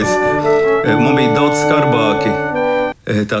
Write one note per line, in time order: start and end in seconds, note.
0.00 0.23 F#3
0.00 0.62 D4
0.00 0.41 F#4
0.00 0.40 D5
0.25 0.40 D3
0.40 0.81 A3
0.40 2.53 A4
0.40 0.84 E5
0.63 0.83 C#4
0.83 1.63 D3
0.83 2.92 D4
0.83 2.54 F#5
1.63 2.13 D4
2.14 2.51 C#4
2.51 2.91 B3
2.51 2.92 B4
2.51 2.92 G5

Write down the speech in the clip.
es, man bija daudz skarbāki. Tā